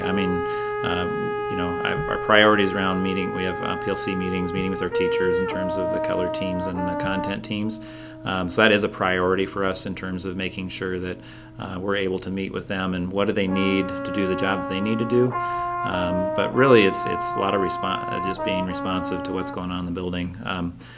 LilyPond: \new Staff \with { instrumentName = "trombone" } { \time 4/4 \tempo 4 = 98 gis'1~ | gis'1 | ais'4 dis'2 d'4 | dis'1~ |
dis'1~ | dis'2 cis'2~ | cis'4 f'4 dis'4 f'4~ | f'2 dis'8 cis'4. | }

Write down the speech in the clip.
I mean, uh, you know, I, our priorities around meeting. We have uh, PLC meetings, meeting with our teachers in terms of the color teams and the content teams. Um, so that is a priority for us in terms of making sure that uh, we're able to meet with them and what do they need to do the job that they need to do. Um, but really, it's it's a lot of response, uh, just being responsive to what's going on in the building. Um,